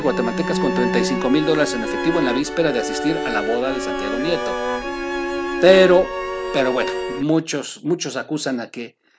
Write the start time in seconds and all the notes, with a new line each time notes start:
0.00 F#3 F#4 C#5 A5
1.18 C#4 G#5
1.82 F4 B4
2.41 D4 F#4 A4 F#5
3.61 C#4 D5 G#5
4.21 B3
4.80 C#4 F4 C#5
6.01 A#3 F#4 A#5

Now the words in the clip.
guatemaltecas con 35 mil dólares en efectivo en la víspera de asistir a la boda de Santiago Nieto. Pero, pero bueno, muchos, muchos acusan a que,